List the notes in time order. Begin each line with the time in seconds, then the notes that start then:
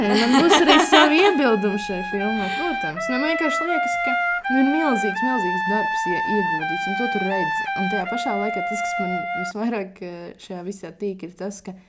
0.01 G#5
2.19 G5
2.95 E5
3.67 F5
4.43 G5
5.14 A5
6.60 G5
7.30 A5
7.66 G5
8.05 F5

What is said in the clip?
man būs arī savi iebildumi šai filmai, protams. Nu, man vienkārši liekas, ka nu, ir milzīgs, milzīgs darbs ie, ieguldīts, un to tur redzi. Un tajā pašā laikā tas, kas man visvairāk eh, šajā visā tīk, ir tas, ka